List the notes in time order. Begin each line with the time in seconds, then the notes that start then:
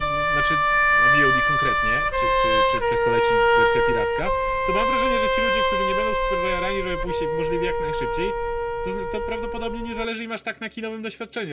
0.00 D5
2.11 C5
2.80 A#4
4.24 C5
7.06 A#4